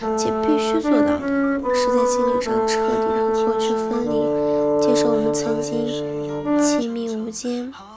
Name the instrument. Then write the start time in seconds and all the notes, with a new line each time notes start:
bassoon
0.00 A3
0.82 D4
1.19 C#4
1.62 B3
2.44 A3
4.03 D3
6.43 D4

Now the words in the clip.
且必须做到的，是在心理上彻底的和过去分离。接受我们曾经亲密无间，